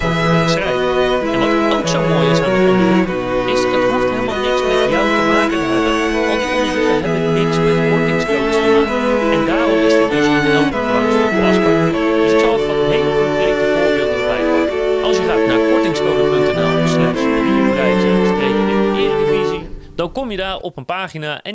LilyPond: <<
  \new Staff \with { instrumentName = "violin" } { \time 4/4 \tempo 4 = 98 e''4 dis''4 e''4 cis''4~ | cis''4 b'2 dis''4 | e''4 fis''2~ fis''8 e''8~ | e''2.~ e''8 cis''8~ |
cis''8 fis''4 e''2 cis''8~ | cis''8 d''2.~ d''8~ | d''4 cis''4 d''2 | c''2 ais'4 a'4 | }
  \new Staff \with { instrumentName = "violin" } { \time 4/4 b'1 | ais'4 fis'2 b'4~ | b'4 cis''4 b'4 a'8 gis'8~ | gis'4. a'4 b'4 a'8~ |
a'4. b'8 a'8 gis'4 a'8~ | a'2.~ a'8 gis'8 | a'2. g'8 fis'8 | e'4 a'4. g'4 fis'8 | }
  \new Staff \with { instrumentName = "viola" } { \time 4/4 gis'4 fis'4 e'4 gis'4 | fis'8 e'8 dis'2 fis'4 | e'2~ e'8 dis'4 b8~ | b4. cis'4 b8 e'4~ |
e'8 d'8 cis'8 b4 e'4.~ | e'8 fis'2. e'8 | fis'4 e'4 fis'4 b4 | c'4 d'2. | }
  \new Staff \with { instrumentName = "cello" } { \time 4/4 e4 b4 gis4 e4 | fis4 b,2 b8 a8 | gis4 a4. b4 e8~ | e4. a4 gis4 a8~ |
a8 d4 gis4 fis8 e8 a8~ | a8 d4. d'4 b4 | a2 d4 e4 | a8 g8 fis4 g4 d4 | }
>>